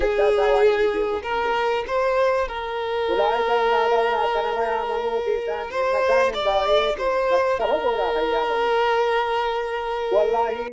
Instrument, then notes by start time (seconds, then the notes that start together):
violin
0.00 G#4
1.22 A#4
1.87 C5
2.48 A#4
5.70 C5
6.34 D5
6.98 C5
7.59 A#4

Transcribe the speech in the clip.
yaddaa isaa waan inni deemuuf hin beeyne أولئك ينادون كنما يامموا بيسان من مكان بعيد بكفقوا خيام مجا والله